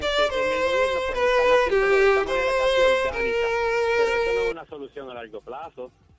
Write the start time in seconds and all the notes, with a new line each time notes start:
0.01 D5
0.30 C5
1.13 B4
1.69 G4
2.26 C5
3.12 A#4